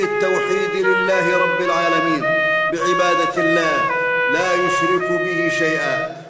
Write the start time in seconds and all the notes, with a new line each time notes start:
0.01 G#4
0.82 A#4
1.10 B4
1.63 C#5
2.19 D#5
2.79 C#5
3.35 D#5
3.62 C#5
3.89 B4
4.43 C#5
4.99 D#5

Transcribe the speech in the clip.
التوحيد لله رب العالمين. بعبادة الله لا يشرك به شيئا.